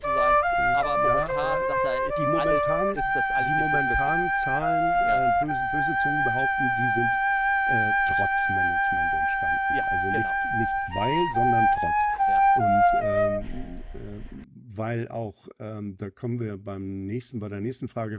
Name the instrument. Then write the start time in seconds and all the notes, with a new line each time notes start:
flute
0.02 D5
0.42 F5
0.82 D5
1.27 C5
2.09 D5
2.96 G5
4.60 F5
5.47 G5
10.90 A#5
11.33 G5
11.74 G#5
12.18 G5
12.59 F5
13.01 D#5